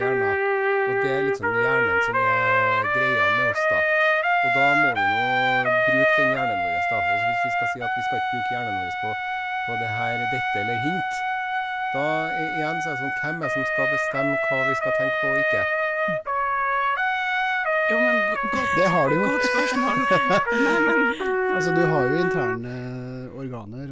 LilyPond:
\new Staff \with { instrumentName = "trumpet" } { \time 4/4 \tempo 4 = 85 g'2 ais'4 c''4 | d''4 dis''4 f''4 g''4 | dis''4 f''2 fis''4~ | fis''1~ |
fis''2. dis''4 | e''4 dis''2 cis''4 | fis''4 dis''4 cis''4 b'4 | cis''4 ais'4 fis'2 | }